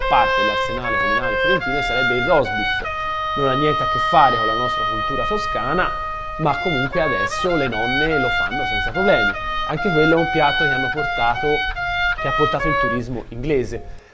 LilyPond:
\new Staff \with { instrumentName = "oboe" } { \time 4/4 \tempo 4 = 148 c''2 cis''4 c''4 | f''2 fis''4 dis''4~ | dis''1~ | dis''1 |
f''4 cis''4 dis''8 f''8 fis''4 | f''4 fis''4 f''4 dis''4 | f''4 fis''2 f''4 | fis''4 f''4 dis''4 cis''4 | }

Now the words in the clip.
parte dell'arsenale culinario fiorentino e sarebbe il roast beef. Non ha niente a che fare con la nostra cultura toscana, ma comunque adesso le nonne lo fanno senza problemi. Anche quello è un piatto che, portato, che ha portato il turismo inglese.